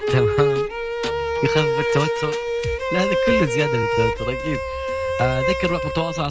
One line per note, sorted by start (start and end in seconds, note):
0.00 0.69 G#4
0.69 2.78 A#4
2.78 3.45 C5
3.45 4.15 A#4
4.16 6.25 C5